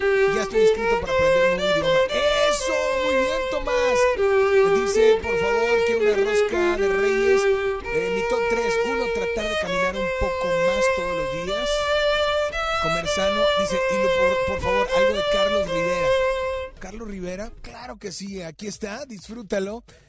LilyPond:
\new Staff \with { instrumentName = "violin" } { \time 4/4 \tempo 4 = 115 g'4 a'8 ais'8 c''4 d''8 c''8 | d''4 c''2 b'4 | g'4. a'8 ais'4. gis'16 g'16 | gis'8 f'8 g'2 ais'4~ |
ais'2 dis''8 cis''8 c''4~ | c''2 d''2 | e''4 d''4~ d''16 c''4.~ c''16 | b'8 c''8 d''4 c''2 | }